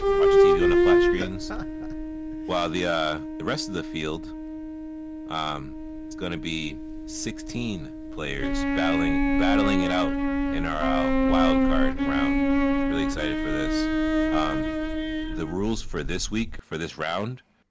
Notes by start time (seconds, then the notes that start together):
0.00 G4
0.58 F4
1.18 D#4
8.40 C#4
10.78 C4
11.97 C#4
13.17 D#4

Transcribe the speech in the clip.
watch TV on the flat screens. While the uh, the rest of the field, um, it's going to be 16 players battling battling it out in our uh, wild card round. Really excited for this. Um, the rules for this week for this round,